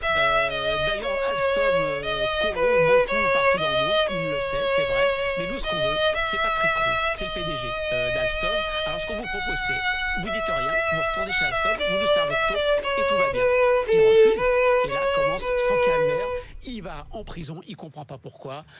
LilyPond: \new Staff \with { instrumentName = "violin" } { \time 4/4 \tempo 4 = 117 e''4 dis''4 cis''2 | dis''4 b'4 cis''4 dis''4 | cis''2. dis''4 | e''2 dis''2~ |
dis''2 fis''2 | e''2 fis''8 e''8 d''4 | e''8 d''8 cis''4 b'4 a'4 | b'4 cis''4 b'2 | }